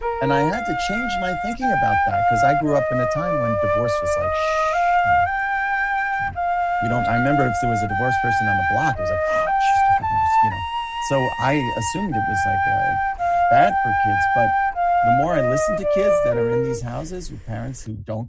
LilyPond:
\new Staff \with { instrumentName = "flute" } { \time 4/4 \tempo 4 = 114 ais'4 f''2 g''4 | f''4 dis''4 d''2 | dis''4 f''4 g''2 | f''2. g''4~ |
g''4 dis''4 g''4 a''4 | ais''2. g''4~ | g''4 f''4 g''2 | f''4 dis''4 d''4 ais'4 | }